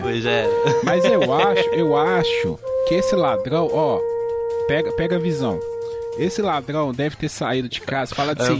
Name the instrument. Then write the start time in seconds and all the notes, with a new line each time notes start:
horn
0.00 G4
0.24 G#4
0.42 A#4
0.86 C5
1.26 A#4
2.62 C5
3.49 A#4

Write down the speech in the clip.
Pois é. Mas eu acho, eu acho que esse ladrão, ó, pega, pega a visão. Esse ladrão deve ter saído de casa, fala É a assim.